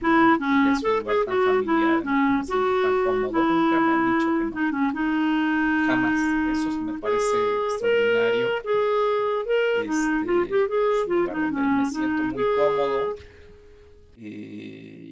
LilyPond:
\new Staff \with { instrumentName = "clarinet" } { \time 4/4 \tempo 4 = 146 e'4 cis'4 a'8 gis'8 fis'4 | e'4 cis'4 fis'2 | e'2. dis'8 cis'8 | dis'1~ |
dis'4 gis'2 ais'4~ | ais'4 gis'2 ais'4 | dis'4 f'8 g'8 gis'4 f'8 dis'8 | cis'4 dis'4 gis'2 | }